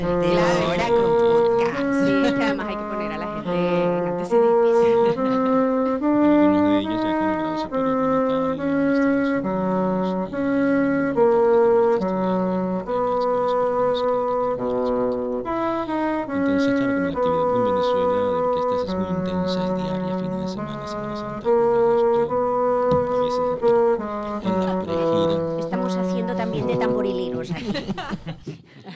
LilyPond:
\new Staff \with { instrumentName = "bassoon" } { \time 4/4 \tempo 4 = 70 f4 ais4 cis'4 gis4 | f4 ais4 c'4 d'4 | dis'4 c'4 cis'4 fis4 | cis'4 ais4 fis4 b4~ |
b4 b,4 e'8 dis'8 cis'4 | b2 fis2 | gis4 ais4 b4. ais8 | gis8 fis8 e4 fis4 b,4 | }